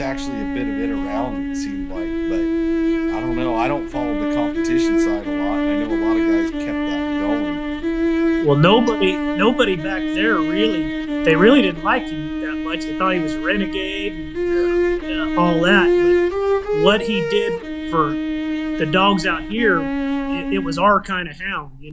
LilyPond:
\new Staff \with { instrumentName = "viola" } { \time 4/4 \tempo 4 = 92 cis'2. e'4~ | e'2 d'4 e'4 | d'4 e'4 d'2 | e'4 d'2 dis'4~ |
dis'4 d'4 dis'2~ | dis'2 f'4 dis'4 | f'4 g'8 gis'8 ais'4 dis'4~ | dis'2 cis'2 | }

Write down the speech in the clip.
actually a bit of it around, it seemed like, but I don't know. I don't follow the competition side a lot, and I know a lot of guys kept that going. Well, nobody, nobody back there really, they really didn't like him that much. They thought he was a renegade and Yeah. uh, all that. But what he did for the dogs out here, it, it was our kind of hound. You